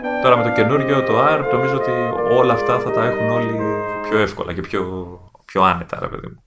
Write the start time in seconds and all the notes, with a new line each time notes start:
0.00 B3 D4 D5 G5
0.35 F5
0.70 C4 G4 C5 D#5
1.06 A#3
1.41 A3 F4 F5
1.79 D#5
2.14 A#3 A#4 D5
2.51 G#3
2.85 G3 D#4 D#5
3.57 G#3 C5
3.89 G#4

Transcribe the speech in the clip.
Τώρα με το καινούργιο, το R, νομίζω ότι όλα αυτά θα τα έχουν όλοι πιο εύκολα και πιο πιο άνετα, ρε παιδί μου.